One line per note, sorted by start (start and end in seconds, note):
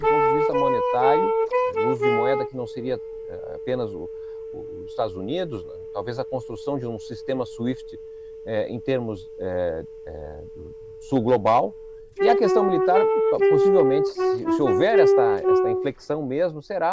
0.01 0.50 A4
0.50 0.98 B4
0.98 1.48 A4
1.50 1.72 B4
1.72 1.97 A4
1.98 2.47 G#4
2.47 12.14 A4
12.16 12.41 G4
12.41 12.91 F#4
12.91 13.36 A4
13.36 14.11 G4
14.15 14.40 F#4
14.41 14.62 E4
14.62 14.87 F#4
14.90 15.39 G4
15.39 15.89 F#4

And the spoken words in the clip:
do ponto de vista monetário, é, no uso de moeda que não seria é, apenas o, o, os Estados Unidos, né, talvez a construção de um sistema SWIFT é, em termos é, é, do, sul global, e a questão militar, possivelmente, se, se, houver esta, esta inflexão mesmo, será